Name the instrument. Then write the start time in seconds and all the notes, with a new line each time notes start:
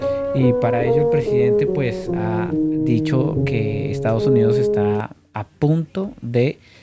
tuba
0.00 C#4
0.41 B3
0.85 A#3
1.25 G#3
1.65 F#3
2.07 F3
2.48 D#3
3.35 C#3
4.16 G#3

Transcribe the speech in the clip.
Y para ello el presidente pues ha dicho que Estados Unidos está a punto de